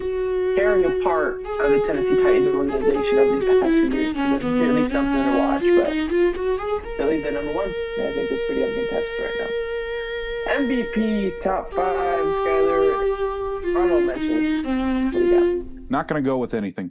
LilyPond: \new Staff \with { instrumentName = "viola" } { \time 4/4 \tempo 4 = 123 fis'2. gis'4 | fis'4. gis'16 a'16 gis'4 fis'8 e'8 | dis'8 cis'8 b4 cis'4. f'8 | dis'8 f'8 fis'8 gis'8 ais'2~ |
ais'1~ | ais'1 | g'1 | f'4 dis'4 c'4 f'4 | }